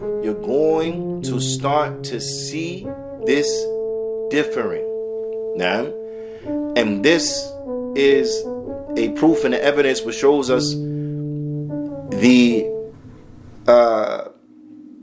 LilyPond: \new Staff \with { instrumentName = "tuba" } { \time 4/4 \tempo 4 = 149 gis2 f4 c4 | cis2. cis'4 | a1~ | a1 |
d'2 cis'4 b4 | a4 b8 cis'8 d'4 a4~ | a2 d2~ | d4 d'8 cis'8 b4 a4 | }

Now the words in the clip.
you're going to start to see this differing. Now, and this is a proof and evidence which shows us the uh,